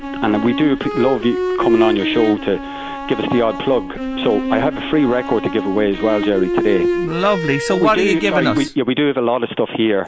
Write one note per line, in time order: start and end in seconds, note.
0.00 0.79 C#4
0.80 1.19 G#4
1.21 1.58 F#4
1.58 1.97 F4
1.97 2.35 D#4
2.35 3.93 C#4
3.96 4.71 C4
4.71 5.89 C#4
5.93 6.32 D#4
6.33 7.09 F4
7.09 7.88 A#4
7.92 8.68 D#4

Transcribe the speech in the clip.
and we do love you coming on your show to give us the odd plug. So I have a free record to give away as well, Jerry, today. Lovely. So We what are do- you giving us? We, yeah, we do have a lot of stuff here.